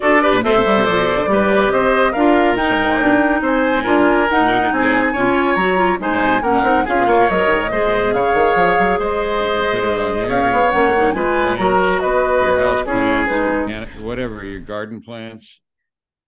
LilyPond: <<
  \new Staff \with { instrumentName = "flute" } { \time 4/4 \tempo 4 = 140 d''4 e''4 d''2 | dis''4 f''4 g''2 | gis''2 fis''4 gis''4~ | gis''4 ais''4 gis''4 fis''4 |
f''4 dis''2 f''4~ | f''4 dis''2. | f''4 fis''4 gis''4 ais''4 | dis''2 cis''4 b'4 | }
  \new Staff \with { instrumentName = "oboe" } { \time 4/4 a'8 b'8 c''2 b'4 | c''4 ais'2. | c''4 ais'2 gis'4 | cis''2 c''4 ais'4 |
gis'8 cis''4. c''4 cis''4~ | cis''4 c''2. | cis''2 b'4 ais'4 | b'2 gis'2 | }
  \new Staff \with { instrumentName = "clarinet" } { \time 4/4 fis'8 g'8 a'2 g'4~ | g'4 f'4 dis'2~ | dis'4 f'4 dis'2 | f'4 fis'8 f'8 dis'4 cis'8 dis'8 |
f'4 ais'4 gis'2~ | gis'1~ | gis'4 cis'8 dis'8 f'4 fis'4~ | fis'2 e'4 dis'4 | }
  \new Staff \with { instrumentName = "bassoon" } { \time 4/4 d'4 a8 g8 f8. d16 g4 | c'4 d'4 dis'4 d'4 | c'4 d'4 dis'4 c'4 | cis'4 fis4 gis4 ais8 c'8 |
cis'8 ais8 fis8 dis8 gis4 cis8 dis8 | f8 fis8 gis2. | cis'8 b8 ais4 gis4 fis4 | b2 cis'4 gis4 | }
>>